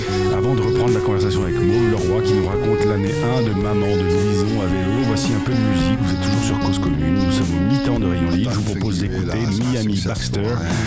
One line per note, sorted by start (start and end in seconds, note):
0.00 1.48 F#4
1.48 1.96 F4
1.96 2.46 F#4
2.48 2.98 G#4
2.98 3.48 A#4
3.51 4.47 G#4
4.47 5.47 C#4
5.48 5.98 C4
5.98 6.98 C#4
6.99 7.49 C4
7.49 7.99 C#4
7.99 8.49 C4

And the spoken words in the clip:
Avant de reprendre la conversation avec Mauve Leroy qui nous raconte l'année 1 de Maman de Louison à vélo, voici un peu de musique. Vous êtes toujours sur Cause Commune. Nous sommes au mi-temps de Rayon Libre. Je vous propose d'écouter Miami Baxter,